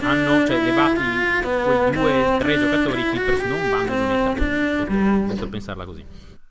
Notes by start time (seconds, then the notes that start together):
0.00 D4
0.48 E4
0.96 F4
1.43 B3
1.96 C4
2.41 D4
2.92 E4
3.16 F#4
3.40 G4
3.88 C4
4.38 D4
4.88 G3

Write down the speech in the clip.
hanno, cioè, levati quei due, tre giocatori, i Clippers non vanno in lunetta, appunto. Questo eh, inizio a pensarla così.